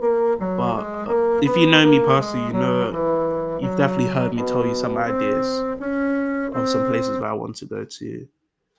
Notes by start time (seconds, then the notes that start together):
0.00 A#3
0.39 F#3
0.75 G#3
1.07 A#3
1.44 B3
1.82 A#3
2.17 G#3
2.52 F#3
2.91 E3
3.60 F#3
4.34 B2
5.04 C4
5.79 C#4
6.52 C4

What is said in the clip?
But uh, if you know me personally, you know you've definitely heard me tell you some ideas of some places that I want to go to.